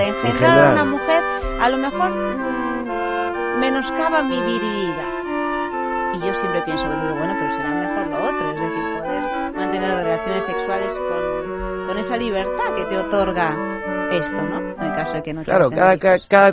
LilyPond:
<<
  \new Staff \with { instrumentName = "flute" } { \time 4/4 \tempo 4 = 126 e''4 d''4 g''4 e''4 | d''4 c''4 f''4 g''4~ | g''4 a''2 ais''4 | a''4 g''2 a''4 |
fis''8 g''8 a''2 g''4 | fis''4 e''4 fis''8 e''8 d''4 | cis''2 d''4 e''8 d''8 | cis''4 d''4 b'4 e''4 | }
  \new Staff \with { instrumentName = "oboe" } { \time 4/4 c''4 b'4 d''4 c''4~ | c''8 b'8 g'4 c''4 d''4 | c''2. d''4 | a'4 d''4 c''8 ais'8 a'4~ |
a'4 d''4 cis''4 b'4 | a'8 b'8 cis''2 b'4 | ais'2 b'2 | a'2. g'4 | }
  \new Staff \with { instrumentName = "clarinet" } { \time 4/4 g'1 | f'4 e'4 f'2 | e'4 f'2.~ | f'2 e'2 |
d'8 e'8 fis'4 e'4 d'8 e'8 | fis'8 gis'8 a'8 g'8 fis'2~ | fis'2. e'4~ | e'4 d'2 b4 | }
  \new Staff \with { instrumentName = "bassoon" } { \time 4/4 c'4 g4 b4 c'4 | g4 c4 a4 ais4 | c'4 f4 f'8 e'8 d'4 | c'4 ais4 c'4 cis'4 |
d'2 a4 b8 cis'8 | d'4 a4 ais4 b4 | fis2 b8 a8 gis4 | a8 g8 fis8 d8 g8 fis8 g8 e8 | }
>>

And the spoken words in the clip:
engendrar a una mujer, a lo mejor mm, menoscaba mi virilidad. Y yo siempre pienso, digo, bueno, pero será mejor lo otro, es decir, poder mantener relaciones sexuales con, con esa libertad que te otorga esto, ¿no? En el caso de que no Claro, cada, cada, cada